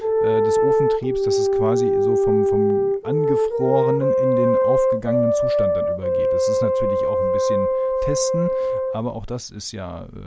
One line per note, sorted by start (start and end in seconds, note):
0.00 1.00 A4
1.02 3.02 G4
3.03 3.50 A4
3.50 4.00 A#4
4.00 5.00 C5
5.04 6.02 D5
6.02 9.00 C5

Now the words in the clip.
äh, des Ofentriebs, dass es quasi so vom, vom angefrorenen in den aufgegangenen Zustand dann übergeht. Das ist natürlich natürlich auch ein bisschen testen, aber auch das ist ja, äh,